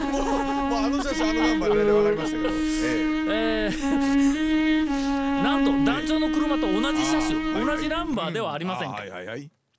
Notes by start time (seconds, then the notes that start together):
0.00 C#4
1.10 D#4
1.62 G#3
2.18 D#4
3.80 C#4
4.34 D#4
4.86 C#4
5.94 D#4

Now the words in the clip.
もうあの写真あのナンバーで大体わかりましたけど。ええ。ーなんと団長の車と同じ車種、同じナンバーではありませんか、はいはいはい